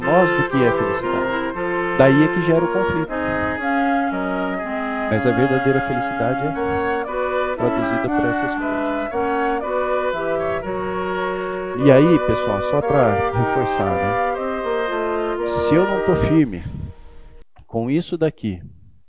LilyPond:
<<
  \new Staff \with { instrumentName = "flute" } { \time 4/4 \tempo 4 = 117 c''1~ | c''4 cis''4 dis''4 f''4 | dis''2 f''2~ | f''8. fis''4 d''4 e''4 fis''16~ |
fis''8. e''4 fis''4 d''4 e''16~ | e''8. cis''2~ cis''16 d''4~ | d''4 f''4 g''4 f''4 | dis''2 d''4 dis''4 | }
  \new Staff \with { instrumentName = "oboe" } { \time 4/4 a'4 g'8 a'8 ais'4 a'4~ | a'4 ais'4 gis'2 | ais'4 gis'2.~ | gis'8. cis''4 b'4 a'8 g'8 fis'16~ |
fis'8. b'4 cis''4 b'4~ b'16~ | b'16 cis''8 ais'2~ ais'16 b'4~ | b'4 cis''8 d''8 ais'8 c''8 d''4 | c''2 ais'2 | }
  \new Staff \with { instrumentName = "clarinet" } { \time 4/4 f'4 g'4 f'8 e'8 f'4~ | f'2 dis'4 cis'4~ | cis'4 c'4 cis'2~ | cis'4.~ cis'16 fis'4 e'4 d'16~ |
d'4.~ d'16 cis'4 fis'4 g'16~ | g'8. fis'2.~ fis'16~ | fis'4 g'2.~ | g'4 f'2 g'4 | }
  \new Staff \with { instrumentName = "bassoon" } { \time 4/4 f4 e4 c4 f4~ | f4 ais4 c'4 cis'4 | fis4 gis4 cis2~ | cis8. ais4 b4 cis'4 d'16~ |
d'8. gis4 ais4 b4 e16~ | e8. fis2~ fis16 b4~ | b4 ais4 dis'4 b4 | c'8 ais8 a4 ais4 dis4 | }
>>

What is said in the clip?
nós do que é felicidade. Daí é que gera o conflito. Mas a verdadeira felicidade é traduzida por essas coisas. E aí, pessoal, só para reforçar, né? Se eu não estou firme com isso daqui,